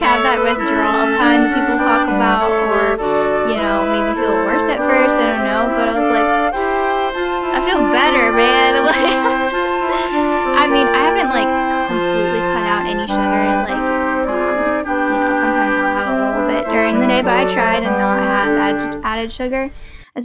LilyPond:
<<
  \new Staff \with { instrumentName = "flute" } { \time 4/4 \tempo 4 = 101 e''2 fis''4 g''8 fis''8 | e''4 d''4 e''4 c''4 | d''4 e''4 f''4 g''4 | a''2 g''2 |
a''2 g''2 | a''2 g''4 c''4 | d''4 g''2 e''4~ | e''4 d''8 c''8 b'4 a'4 | }
  \new Staff \with { instrumentName = "oboe" } { \time 4/4 cis''8 b'8 a'2 d''8 b'8 | cis''4 a'4 b'4 a'4 | g'2 d''4 c''4~ | c''4 d''2 c''4~ |
c''4 d''2 c''4~ | c''2 b'4 g'4 | gis'4 g'2. | c''8 b'8 a'4 g'2 | }
  \new Staff \with { instrumentName = "clarinet" } { \time 4/4 a'4 e'8 cis'8 d'2 | a'8 g'8 fis'4 e'2 | d'4 c'8 e'8 a'4 g'4 | f'2. e'4 |
f'2. e'4 | f'2 d'4 dis'4 | f'8 dis'8 d'2 c'8 d'8 | e'4 fis'8 a8 b8 c'8 d'4 | }
  \new Staff \with { instrumentName = "bassoon" } { \time 4/4 a8 b8 cis'8 a8 d'8 cis'8 b8 g8 | a4 d4 gis4 a4 | b4 c'4 d'4 e'4 | f'8 e'8 d'8 c'8 ais4 c'4 |
f'8 e'8 d'8 c'8 ais4 c'4 | f2 g4 c'4~ | c'4 b2 c'8 b8 | a8 g8 fis4 g4 d4 | }
>>